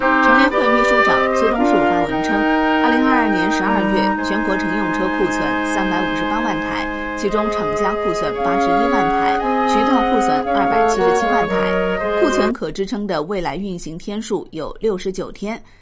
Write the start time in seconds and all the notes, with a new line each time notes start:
0.00 C4 D#4 G4 C5
0.50 B3 G4 D5
1.04 C4 D#5
1.32 C5
1.53 D4 F4 A#4 F5
2.06 D#4 G5
3.64 G3 A#5
4.16 G#3 C5 G#5
7.27 G#4 D#5
8.33 C#4 C#5 F5
8.91 F#5
9.38 C4 D#5 G#5
9.90 F#5
10.43 C#4 C#5 F5
10.69 A3
10.93 A#3 F#4 F#5
11.19 G#3 G#4 F5
11.47 F#3 A#4 D#5
11.98 G#3 G#4 C5
12.27 F#4